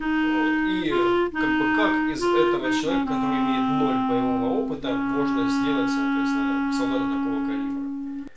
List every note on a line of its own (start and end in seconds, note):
0.00 0.87 D#4
0.87 1.31 F4
1.31 2.18 D#4
2.18 2.60 F4
2.60 2.82 D#4
2.84 3.04 C#4
3.04 4.78 C4
4.82 8.27 C#4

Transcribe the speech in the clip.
Вот. И как бы как из этого человека, который имеет ноль боевого опыта, можно сделать, соответственно, солдата такого калибра.